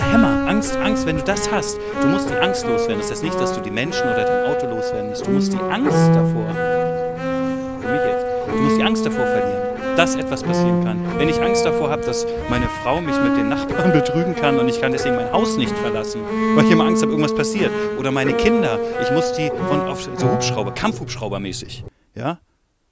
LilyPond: \new Staff \with { instrumentName = "double bass" } { \time 4/4 \tempo 4 = 92 cis'4 c'4 gis4 cis'8 b8 | ais8 gis8 fis4 b2 | g8 fis8 e4 b4 c'4 | b4 a4 b4 c'4 |
f4 ais2 dis'4 | cis'4 b4 ais4 b8 a8 | gis4 a2 gis4 | ais4 b4 fis4 b,4 | }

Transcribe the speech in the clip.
Hämmer. Angst, Angst, wenn du das hast, du musst die Angst loswerden. Das heißt nicht, dass du die Menschen oder dein Auto loswerden musst. Du musst die Angst davor, für mich jetzt, du musst die Angst davor verlieren, dass etwas passieren kann. Wenn ich Angst davor habe, dass meine Frau mich mit dem Nachbarn betrügen kann und ich kann deswegen mein Haus nicht verlassen, weil ich immer Angst habe, irgendwas passiert. Oder meine Kinder, ich muss die von auf so Hubschrauber, Kampfhubschraubermäßig, ja.